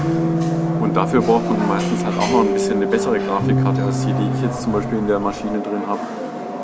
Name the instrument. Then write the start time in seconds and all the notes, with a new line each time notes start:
tuba
0.00 E3
1.14 F3
2.26 G3
3.40 C3